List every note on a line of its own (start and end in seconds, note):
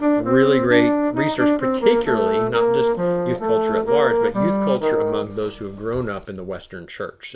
0.00 0.23 D4
0.24 0.68 C4
0.68 1.14 D4
1.14 1.36 D#4
1.38 1.59 D4
1.59 1.80 C4
1.80 2.03 A#3
2.05 2.50 A3
2.52 2.96 A#3
2.96 3.39 F3
3.39 3.84 A3
3.86 4.31 A#3
4.33 4.79 G3
4.80 5.25 D#3